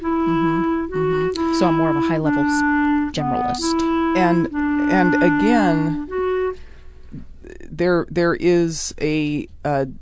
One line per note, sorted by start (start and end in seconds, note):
0.00 0.88 E4
0.88 1.33 F#4
1.33 2.20 E4
2.20 3.11 D4
3.13 3.58 B3
3.58 4.48 E4
4.50 6.07 D4
6.07 6.52 F#4